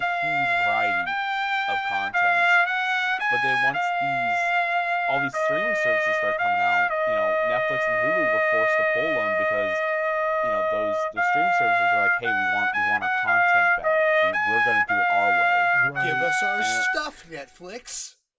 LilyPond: \new Staff \with { instrumentName = "trumpet" } { \time 4/4 \tempo 4 = 113 f''2 g''2 | f''4 fis''4 gis''4 f''4~ | f''2 dis''2 | f''4 dis''2.~ |
dis''1~ | dis''4 f''2 fis''4 | gis''8 fis''8 f''4 dis''4 gis''4 | f''2 fis''2 | }